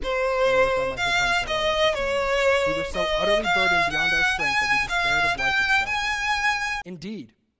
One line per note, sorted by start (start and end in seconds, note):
0.03 0.96 C5
0.96 1.45 F5
1.47 1.94 D#5
1.94 2.91 C#5
2.94 3.42 D#5
3.43 3.90 F5
3.90 4.38 F#5
4.38 4.87 G#5
4.88 5.37 F5
5.37 5.86 G5
5.86 6.82 G#5